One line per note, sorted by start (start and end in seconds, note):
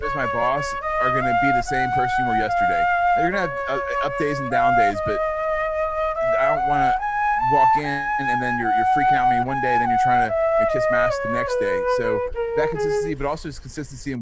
0.01 0.81 C#5
0.81 1.21 D#5
1.21 1.62 F5
1.65 2.47 F#5
2.47 3.30 F5
3.30 4.51 C#5
4.51 4.92 F5
4.92 6.15 D#5
6.15 6.56 E5
6.56 6.97 F#5
6.98 7.39 G#5
7.39 7.80 A5
7.83 8.62 G#5
8.62 9.44 F#5
9.47 9.85 G#5
9.85 10.26 F#5
10.28 10.69 E5
10.69 11.09 D#5
11.09 11.47 C#5
11.47 12.29 B4
12.34 12.74 A#4
12.74 13.15 G#4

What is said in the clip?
as my boss, are going to be the same person you were yesterday. Now, you're going to have uh, up days and down days, but I don't want to walk in and then you're you're freaking out me one day, then you're trying to you know, kiss my ass the next day. So that consistency, but also just consistency in